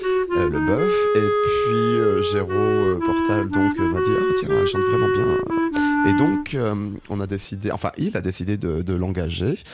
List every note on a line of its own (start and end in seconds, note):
0.00 0.25 F#4
0.27 0.50 F4
0.50 0.75 D#4
0.75 2.46 G#4
2.46 2.95 F#4
2.97 3.46 E4
3.49 3.74 D4
3.74 3.93 E4
3.93 4.43 F#4
4.46 4.71 G4
4.71 5.45 F#4
5.45 5.70 E4
5.70 6.45 D4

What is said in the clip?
euh, le bœuf et puis euh, euh, Portal donc euh, m'a dit ah tiens elle chante vraiment bien. Et donc euh, on a décidé enfin il a décidé de, de l'engager.